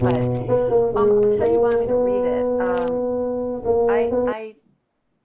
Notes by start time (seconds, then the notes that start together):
0.00 B2
0.48 B3
0.69 A#3
0.93 G#3
1.40 A#3
1.87 B3
3.64 A#3
4.10 B3